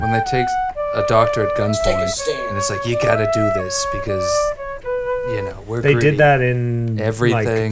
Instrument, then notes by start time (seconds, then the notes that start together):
flute
0.00 G5
0.23 F#5
0.75 D5
1.66 E5
2.17 C#5
2.91 D5
3.14 E5
3.58 C#5
4.07 D5
4.56 C#5
4.83 B4